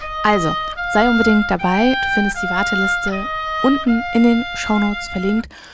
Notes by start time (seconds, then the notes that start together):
0.00 D#5
0.76 F5
1.58 G5
2.34 F5
3.11 D#5
3.86 F5